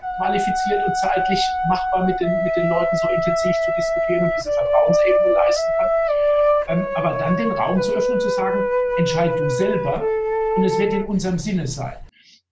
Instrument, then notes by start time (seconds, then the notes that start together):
flute
0.00 F#5
2.21 E5
4.44 D5
5.56 E5
6.08 D5
6.66 C#5
7.76 B4
9.98 A4